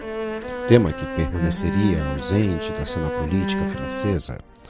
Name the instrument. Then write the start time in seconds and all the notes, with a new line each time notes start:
cello
0.00 A3
0.42 B3
0.87 C4
1.33 F3
1.56 G3
1.98 C4
2.18 B3
2.43 A3
2.87 B3
3.28 G3
3.73 C4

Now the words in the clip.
tema que permaneceria ausente da cena política francesa